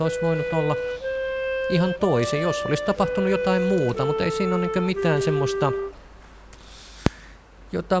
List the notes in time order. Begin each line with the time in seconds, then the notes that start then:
0.00 B4
1.00 C5
1.99 D5
2.96 B4
3.94 A4
4.93 G4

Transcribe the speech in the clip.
olisi voinut olla ihan toisin, jos olisi tapahtunut jotain muuta, mutta ei siinä ole niin mitään semmoista jota